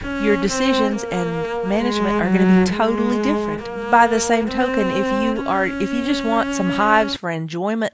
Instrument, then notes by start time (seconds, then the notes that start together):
cello
0.03 C#4
0.48 C4
0.92 A#3
1.79 G#3
2.23 F#3
2.70 G#3
3.59 A#3
4.47 C4
5.36 C#4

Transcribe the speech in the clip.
your decisions and management are going to be totally different. By the same token, if you are if you just want some hives for enjoyment